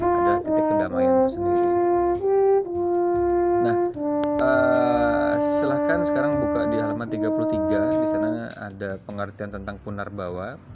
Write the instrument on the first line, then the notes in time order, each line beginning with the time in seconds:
horn
0.00 F4
0.44 D#4
0.90 C4
1.31 F4
2.19 G4
2.65 F4
3.94 D4
7.07 D#4